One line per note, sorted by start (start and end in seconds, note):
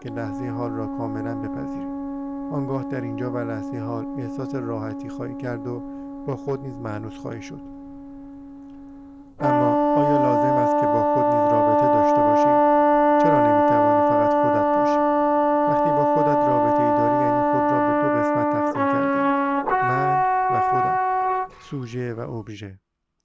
0.00 9.39 C#4
9.39 18.75 D4
18.75 19.64 C#4
19.69 21.48 F#4